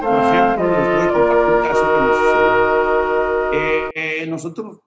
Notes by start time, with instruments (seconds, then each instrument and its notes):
0.00 bassoon A3, clarinet C4, oboe C5, flute F5
0.56 bassoon F3, clarinet F4, oboe A4, flute D#5
1.09 bassoon A#3, oboe A#4, flute D5
1.68 bassoon D#3, clarinet F#4, flute D#5